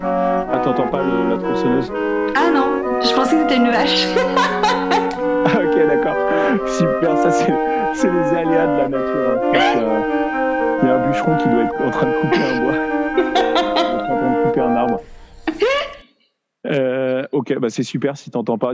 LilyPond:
<<
  \new Staff \with { instrumentName = "flute" } { \time 4/4 \tempo 4 = 128 fis'4. gis'8 ais'4 fis'4 | b'4 cis''4 dis''4 f''4 | fis''1 | g''2 dis''4 f''4 |
g''4 gis''4 g''8 f''8 dis''4 | f''4 g''2 f''4~ | f''4 g''2.~ | g''4 f''2 g''4 | }
  \new Staff \with { instrumentName = "horn" } { \time 4/4 cis'4 dis'8 f'8 fis'4 ais'4 | gis'4 fis'2 b'4~ | b'4 ais'8 gis'8 ais'4 b'4 | ais'4 d''4 c''4 ais'4~ |
ais'4 c''4 d''4 c''4~ | c''8 ais'4. c''2 | ais'1 | c''2 ais'2 | }
  \new Staff \with { instrumentName = "clarinet" } { \time 4/4 ais4 b4 cis'4 e'4 | dis'4 cis'4 b4. cis'8 | dis'4 cis'8 b8 cis'4 d'4~ | d'4 g'2 f'4 |
dis'2 d'4 g'4 | f'4 dis'2. | d'4 dis'2.~ | dis'2 d'4 ais4 | }
  \new Staff \with { instrumentName = "bassoon" } { \time 4/4 fis4 b,4 fis2 | gis4 ais4 b8 ais8 gis4 | fis2. b4 | ais4 b4 c'4 d'4 |
dis'4 c'4 b4 c'4 | d'4 dis'8 d'8 c'8 ais8 gis4 | ais4 dis2 dis'8 d'8 | c'8 ais8 gis4 ais4 dis4 | }
>>